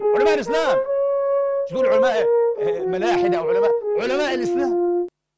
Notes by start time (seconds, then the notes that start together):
0.00 G#4
0.45 A#4
0.64 C5
0.85 C#5
1.71 C5
2.13 A#4
2.55 G#4
2.78 F#4
2.98 F4
3.40 A#4
3.81 G#4
4.04 F#4
4.26 F4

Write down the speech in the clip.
علماء الإسلام. تقول علماء آه، ملاحدة أو علماء علماء الإسلام.